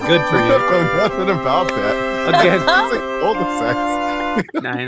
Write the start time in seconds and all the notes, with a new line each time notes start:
0.00 B3 D4 D5 G5
0.54 G4 F5
1.08 C4 C5 E5
3.31 D4 F4 F5
3.88 B4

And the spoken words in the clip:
Not good for We you. don't know nothing about that. Again, It's like cul-de-sacs. nine.